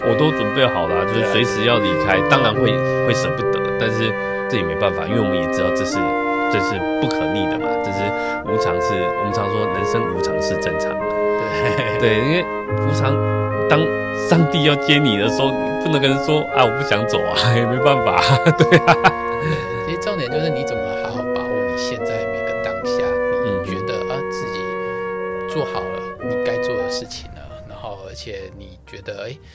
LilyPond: <<
  \new Staff \with { instrumentName = "trumpet" } { \time 4/4 \tempo 4 = 71 dis''4 d''4 c''8 d''8 dis''4 | d''2 dis''4 f''4 | g''4 f''4 c''4 cis''4 | dis''4 c''2 gis'4 |
dis''4 f''4 gis''4 f''4 | dis''4 f''4 cis''2 | fis''4 dis''4 e''4 d''4 | cis''2. dis''4 | }
  \new Staff \with { instrumentName = "horn" } { \time 4/4 c''4 b'4 c''8 b'8 c''4 | b'2 c''4 ais'4~ | ais'2 c''4 ais'4~ | ais'4 gis'2 dis'4 |
gis'2.~ gis'8 cis''8 | c''2 ais'2 | cis''4 b'4 cis''4 b'4 | ais'2. b'4 | }
  \new Staff \with { instrumentName = "trombone" } { \time 4/4 g'2~ g'8 f'8 g'4~ | g'2. f'4 | dis'4 d'4 f'2 | dis'2. c'4~ |
c'4 cis'4 dis'4 cis'8 gis'8~ | gis'8 fis'8 f'2 fis'4~ | fis'1~ | fis'1 | }
  \new Staff \with { instrumentName = "tuba" } { \time 4/4 c'4 g4 dis8 d8 c4 | g2 c'4 d'4 | dis'4 ais4 a4 ais8 gis8 | g4 gis2 gis,4 |
gis4 cis'4 c'4 cis'4 | gis4 a4 ais4 fis4 | ais4 b4 ais4 b4 | fis2. b4 | }
>>